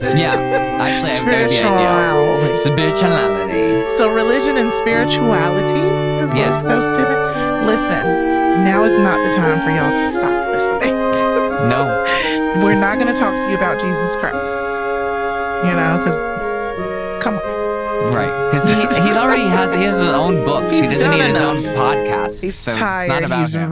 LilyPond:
<<
  \new Staff \with { instrumentName = "clarinet" } { \time 4/4 \tempo 4 = 86 c''2 d''2 | e''4 cis''2 d''4~ | d''4 e''8 fis''4 g''4.~ | g''8 gis''4 g''4 f''4 dis''8~ |
dis''8 f''4 g''4 gis''4.~ | gis''8 f''2.~ f''8 | dis''2 f''2~ | f''4 dis''4 cis''4 c''4 | }
  \new Staff \with { instrumentName = "flute" } { \time 4/4 g'4. a'8 ais'2~ | ais'4 a'2.~ | a'4. d''2 g'8~ | g'8 c''4 ais'4 gis'8 ais'8 c''8~ |
c''8 cis''8 c''8 ais'4 c''4.~ | c''8 cis''2.~ cis''8~ | cis''4 c''4 cis''2~ | cis''8 c''8 ais'8 gis'8 ais'4 gis'4 | }
  \new Staff \with { instrumentName = "viola" } { \time 4/4 dis'2 f'2 | g'4 e'8 g'4. fis'4~ | fis'4 g'8 a'4 d'4 e'8~ | e'8 f'8 dis'8 cis'8 dis'8 f'8 fis'8 gis'8~ |
gis'4. dis'2 gis'8~ | gis'2.~ gis'8 ais'8~ | ais'4 gis'2. | cis'4 dis'2. | }
  \new Staff \with { instrumentName = "tuba" } { \time 4/4 c4 c'4 ais4 a4 | g4 a2 d4~ | d4. d'8 cis'8 b4 ais8~ | ais8 gis4 ais8 c'8 cis'4 c'8~ |
c'8 cis'4 dis'4 c'4 gis8~ | gis8 cis'2 c'8 ais8 gis8 | fis4 gis4 cis4 cis'8 c'8 | ais8 gis8 g8 f8 g8 dis8 gis4 | }
>>